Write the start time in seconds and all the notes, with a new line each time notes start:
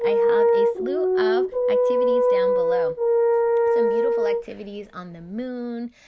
0.00 A#4
0.75 F#4
1.52 B4
2.97 A#4